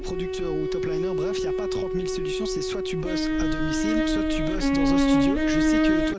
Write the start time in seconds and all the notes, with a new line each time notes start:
0.00 F#4
3.04 D#4
4.59 C#4
5.36 D#4